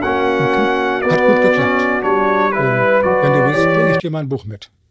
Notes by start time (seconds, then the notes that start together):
0.00 A#3 C#4 F#4 F#5
1.01 B3 D5
1.54 C#4
2.01 G3 D4 C#5
2.51 E4 B4
3.02 F#3 F#4 D5
3.51 E3 G4 C#5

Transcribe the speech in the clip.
Okay. Hat gut geklappt. Äh, wenn du willst, bringe ich dir mal ein Buch mit.